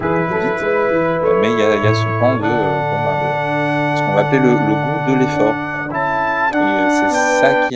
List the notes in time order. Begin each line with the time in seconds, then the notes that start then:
0.00 E3 E4 G#4 B4
0.28 F#3 A4
0.60 G#3 B4
0.90 E3
1.21 A3 C#5
1.52 A4
1.81 A2
2.40 D3 D4 F#5
5.33 D4
5.90 C#4 E4 A5
6.51 D4 F#5
7.10 B3 B4 G5